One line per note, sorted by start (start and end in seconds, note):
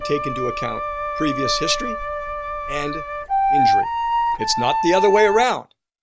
0.00 3.26 D5
3.27 3.82 G5
3.82 4.36 A#5
4.38 5.43 A5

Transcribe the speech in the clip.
take into account previous history and injury. It's not the other way around